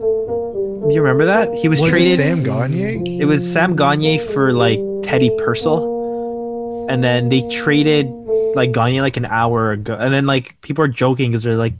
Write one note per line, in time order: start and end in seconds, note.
0.00 0.27 A3
0.27 0.53 A#3
0.53 0.80 G3
0.81 1.32 A3
1.32 1.86 A#3
1.87 2.40 C4
2.40 2.93 C3
2.94 4.01 F3
4.03 4.26 A#3
4.26 4.53 G#3
4.56 5.09 G3
5.09 5.61 A3
5.61 8.26 A#3
8.26 8.80 A3